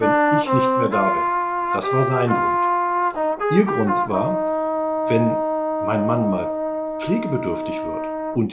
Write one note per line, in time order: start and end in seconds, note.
0.00 0.45 D4
0.45 0.90 C4
0.90 1.81 F4
1.82 2.27 G4
2.27 3.14 F4
3.14 3.37 D#4
3.39 3.62 G#4
3.66 3.87 G4
3.87 4.09 F4
4.09 8.39 D#4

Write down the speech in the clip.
wenn ich nicht mehr da bin. Das war sein Grund. Ihr Grund war, wenn mein Mann mal pflegebedürftig wird und